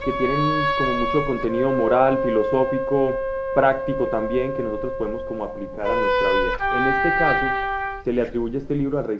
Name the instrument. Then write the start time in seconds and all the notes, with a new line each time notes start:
oboe
0.00 C#5
1.46 C5
5.84 B4
6.59 G4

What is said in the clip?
tienen como mucho contenido moral, filosófico, práctico también, que nosotros podemos como aplicar a nuestra vida. En este caso, se le atribuye este libro al rey